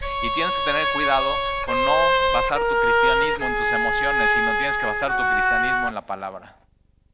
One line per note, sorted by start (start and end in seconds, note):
0.01 1.67 C#5
1.67 2.51 C5
2.54 3.38 A#4
3.39 5.07 G#4
5.07 5.91 F#4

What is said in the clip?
Y tienes que tener cuidado con no basar tu cristianismo en tus emociones, sino tienes que basar tu cristianismo en la palabra.